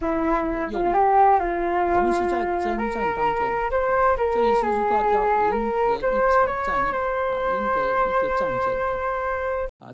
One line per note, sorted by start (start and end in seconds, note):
0.01 0.70 E4
0.73 0.93 F4
0.93 1.39 G4
1.39 2.78 F4
2.78 3.70 A#4
3.70 4.16 C5
4.17 4.62 A#4
4.62 5.51 G#4
5.51 5.97 A#4
6.02 6.46 C5
6.46 6.92 C#5
6.92 9.69 C5